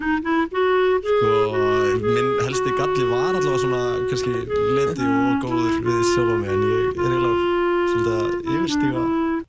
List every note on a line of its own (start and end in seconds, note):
0.00 0.22 D#4
0.22 0.47 E4
0.51 1.00 F#4
1.02 1.49 G#4
1.49 1.99 F#4
1.99 2.48 G#4
2.49 4.46 F#4
4.46 4.94 G#4
4.94 5.43 C#4
5.47 5.82 E4
5.82 6.43 F4
6.43 6.93 F#4
6.94 8.43 F4
8.43 8.67 E4
8.67 8.92 D4
8.92 9.41 E4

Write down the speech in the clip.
Sko, minn helsti galli var allavega svona kannski leti og, og góður við sjálf á mig en ég er eiginlega svolítið að yfirstíga